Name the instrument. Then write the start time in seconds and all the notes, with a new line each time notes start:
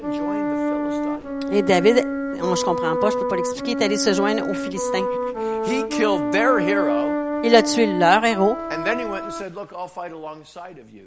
bassoon
0.00 D4
1.22 C#4
2.38 B3
3.55 C#4
4.73 B3
5.33 A3
5.87 D4
8.28 E4